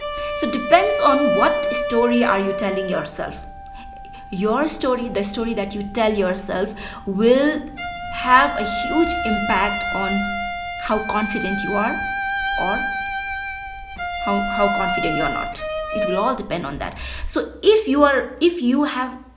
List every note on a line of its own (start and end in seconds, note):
0.00 3.10 D5
3.10 7.77 G5
7.77 10.88 F5
10.90 13.97 G5
13.97 15.53 F5
15.58 16.36 D#5